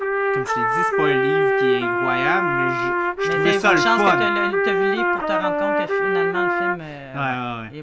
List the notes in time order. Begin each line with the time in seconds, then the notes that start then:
0.00 G4
0.47 A4
0.92 G4
1.80 F4
3.17 G4
3.63 F4
4.52 G4
4.96 F4
5.21 D#4
5.42 D4
5.89 G4
6.33 F4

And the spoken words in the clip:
Comme je t'ai dit, c'est pas un livre qui est incroyable, mais je, je Mais trouvais ça une le chance fun. que t'as le- t'as vu le livre pour te rendre compte que finalement, le film... euh, Ouais, ouais, ouais.